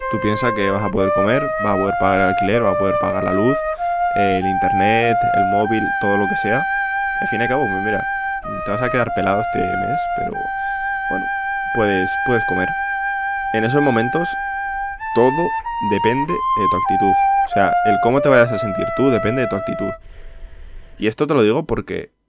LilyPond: \new Staff \with { instrumentName = "flute" } { \time 4/4 \tempo 4 = 96 c''4. d''8 dis''4 f''4 | d''4 dis''4 f''4 g''4 | f''4 g''2.~ | g''4. dis''4 f''4.~ |
f''8 g''2.~ g''8~ | g''1 | a''4 ais''4 c'''4 g''4 | f''4 d''8 e''2~ e''8 | }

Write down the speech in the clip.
Tú piensas que vas a poder comer, vas a poder pagar el alquiler, vas a poder pagar la luz, el internet, el móvil, todo lo que sea. Y al fin y al cabo, pues mira, te vas a quedar pelado este mes, pero bueno, puedes, puedes comer. En esos momentos todo depende de tu actitud. O sea, el cómo te vayas a sentir tú depende de tu actitud. Y esto te lo digo porque